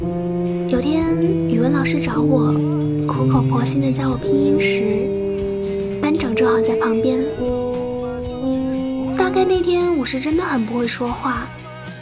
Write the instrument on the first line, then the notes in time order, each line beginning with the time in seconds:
tuba
0.00 F3
1.06 E3
2.12 D3
3.14 C3
4.22 G3
6.31 A3
7.38 B3
8.41 C4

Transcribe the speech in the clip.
有天语文老师找我，苦口婆心的教我拼音时，班长正好在旁边。大概那天我是真的很不会说话，